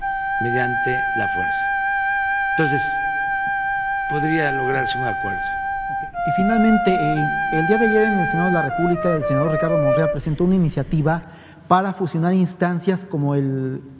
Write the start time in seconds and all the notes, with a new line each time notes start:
0.00 G5
6.13 F5
7.14 G5
8.68 F5
8.93 D#5
9.20 D5
9.44 D#5
9.68 D5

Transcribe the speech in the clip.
mediante la fuerza. Entonces, podría lograrse un acuerdo. Y finalmente, eh, el día de ayer en el Senado de la República, el senador Ricardo Monreal presentó una iniciativa para fusionar instancias como el,